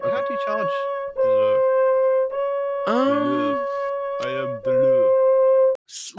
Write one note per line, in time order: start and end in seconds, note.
0.00 1.14 C#5
1.15 2.30 C5
2.30 4.61 C#5
4.63 5.75 C5